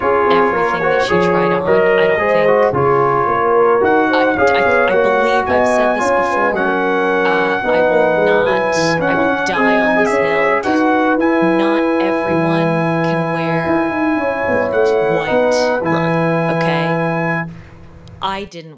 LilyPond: <<
  \new Staff \with { instrumentName = "trumpet" } { \time 4/4 \tempo 4 = 110 cis''2. dis''4~ | dis''4 cis''2 fis''4 | f''4 fis''4 gis''2 | fis''2.~ fis''8 gis''8~ |
gis''8 fis''4 gis''4 e''4 fis''8~ | fis''8 gis''2.~ gis''8~ | gis''2. fis''4~ | fis''4 gis''2. | }
  \new Staff \with { instrumentName = "horn" } { \time 4/4 gis'4 ais'8 c''8 cis''2 | c''4 gis'4 ais'4. c''8 | cis''2 dis''4 cis''8 b'8 | ais'2 b'2~ |
b'8. cis''8. dis''4 cis''4 b'8~ | b'1~ | b'2 cis''2 | b'1 | }
  \new Staff \with { instrumentName = "trombone" } { \time 4/4 f'4. fis'8 gis'4 ais'4 | gis'8 fis'8 f'2 fis'4 | gis'4 fis'2 f'4 | cis'2 dis'4. e'8~ |
e'8 cis'4 gis'8 dis'16 gis'4~ gis'16 fis'8~ | fis'8 e'2.~ e'8~ | e'1 | dis'4 e'2. | }
  \new Staff \with { instrumentName = "tuba" } { \time 4/4 cis'8 c'8 ais4 f4 fis4 | gis4 cis4 ais4 dis'4 | cis'8 b8 ais4 b4 cis'4 | fis2 b8 ais8 gis8 fis8 |
e8 cis'16 e'16 cis'8 c'4 cis'4 dis'8~ | dis'8 e'2 e4.~ | e4 e'8 dis'8 cis'8 b8 a4 | b4 e2. | }
>>